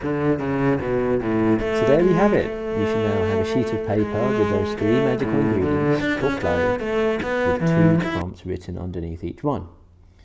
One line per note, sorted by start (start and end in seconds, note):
0.02 0.39 D3
0.39 0.79 C#3
0.80 1.20 B2
1.20 1.59 A2
1.59 1.99 A3
2.00 2.39 G#3
2.39 3.97 A3
3.97 4.77 G#3
4.79 5.19 A3
5.23 5.61 A2
5.61 6.00 D3
6.00 6.20 D4
6.21 6.41 C#4
6.41 6.79 B3
6.79 7.19 A3
7.22 7.59 B3
7.59 7.99 E3
8.03 8.22 E4